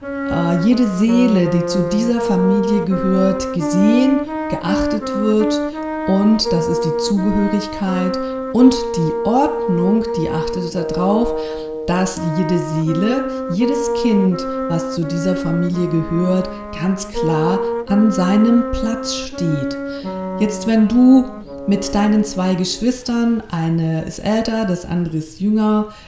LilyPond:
\new Staff \with { instrumentName = "bassoon" } { \time 4/4 \tempo 4 = 84 cis'4 gis8 fis8 f4 ais4 | c'4 d'4 dis'8 d'8 c'8 d'8 | dis'4 ais4 dis'4 c'4 | ais2. dis4~ |
dis4 dis'4 c'4 ais4 | c'4 cis'4 gis2 | ais4 c'2 cis'4 | fis4 gis4 cis2 | }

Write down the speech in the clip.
äh, jede Seele, die zu dieser Familie gehört, gesehen, geachtet wird und das ist die Zugehörigkeit und die Ordnung, die achtet darauf, dass jede Seele, jedes Kind, was zu dieser Familie gehört, ganz klar an seinem Platz steht. Jetzt, wenn du mit deinen zwei Geschwistern, eine ist älter, das andere ist jünger,